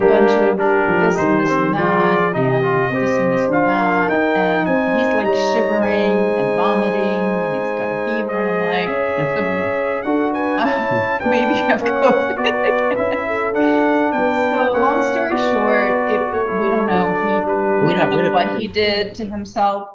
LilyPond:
<<
  \new Staff \with { instrumentName = "trumpet" } { \time 4/4 \tempo 4 = 103 g'4 ais'4 c''4 d''4 | dis''2 f''4 g''4 | gis''4 ais''4 gis''2~ | gis''2~ gis''16 dis''4 e''8.~ |
e''4~ e''16 fis''8 gis''8 a''4 g''8.~ | g''16 fis''4 d''4 e''4 fis''8.~ | fis''16 g''4 fis''4 d''4.~ d''16 | cis''4 d''4 b'2 | }
  \new Staff \with { instrumentName = "horn" } { \time 4/4 d'4 g'2 gis'4 | g'4 c''4. ais'4. | c''4 cis''4 c''2~ | c''2.~ c''16 cis''8.~ |
cis''4~ cis''16 a'8 b'8 cis''4 b'8.~ | b'16 cis''4 b'4. a'4~ a'16~ | a'16 b'4 cis''4 b'4.~ b'16 | a'2 g'2 | }
  \new Staff \with { instrumentName = "trombone" } { \time 4/4 ais4 d'4 dis'8 c'8 f'4 | dis'8 f'8 g'4 f'4 dis'4~ | dis'1~ | dis'2~ dis'16 gis'4.~ gis'16~ |
gis'4~ gis'16 fis'4 e'4 d'8.~ | d'16 cis'4 fis'4 e'4 d'8.~ | d'4~ d'16 cis'4 fis'4.~ fis'16~ | fis'16 e'8. d'2. | }
  \new Staff \with { instrumentName = "tuba" } { \time 4/4 g4. f8 dis4 f4 | c4 c'4 d'4 dis'4 | c'4 g4 gis2~ | gis2.~ gis16 cis'8.~ |
cis'4~ cis'16 d'4 cis'4 b8.~ | b16 ais4 b4 cis'4 d'8.~ | d'16 b4 ais4 b4.~ b16 | a8 g8 fis4 g2 | }
>>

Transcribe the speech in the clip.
bunch of this and this and that, and this and this and that. And he's like shivering and vomiting, and he's got a fever. And I'm like, That's so- normal. uh, maybe you have COVID. So long story short, it we don't know. He We we don't know what he did to himself,